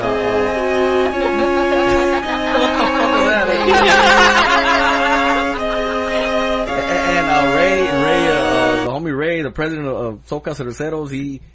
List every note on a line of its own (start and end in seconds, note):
0.00 1.12 C4
0.00 0.56 G#4
0.00 1.12 D#5
0.00 3.89 G#5
0.56 1.12 F#4
1.12 2.23 C#4
1.12 2.22 F4
1.12 2.22 C#5
2.22 3.33 C4
2.22 3.34 D#4
2.22 2.75 D#5
2.75 3.31 C#5
3.33 4.44 G#3
3.33 7.76 G#4
3.33 4.45 C5
3.89 4.44 F#5
4.44 5.55 C#4
4.44 5.56 C#5
4.44 5.55 F5
5.55 6.66 C4
5.55 6.66 D#5
6.66 7.78 C#4
6.66 8.87 C#5
6.66 7.77 F5
7.76 8.87 A#3
7.76 8.31 C#4
7.76 8.87 F#5
8.32 8.87 D#4